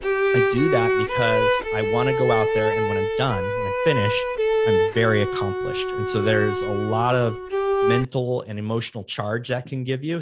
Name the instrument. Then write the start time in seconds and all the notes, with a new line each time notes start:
violin
0.02 G4
0.56 F#4
1.08 B4
1.63 A4
3.29 B4
4.36 A4
4.94 F#4
7.50 G4